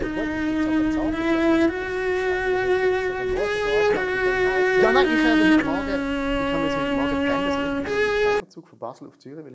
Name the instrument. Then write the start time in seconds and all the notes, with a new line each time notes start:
cello
0.03 D#4
1.12 E4
1.68 F#4
3.37 G#4
3.96 F#4
5.04 D#4
5.61 C#4
7.86 G#4